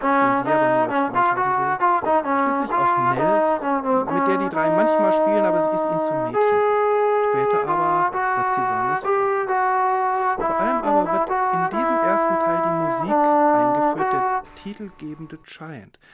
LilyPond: \new Staff \with { instrumentName = "trombone" } { \time 4/4 \tempo 4 = 133 cis'4 dis'4 cis'8 f'8 fis'4 | f'8 dis'8 cis'4 f'4 dis'4 | cis'8 c'8 cis'4 dis'2~ | dis'2 gis'2~ |
gis'4 f'4 fis'2 | g'4 fis'2 e'4 | d'8 e'8 fis'4 e'2~ | e'4 d'2 fis'4 | }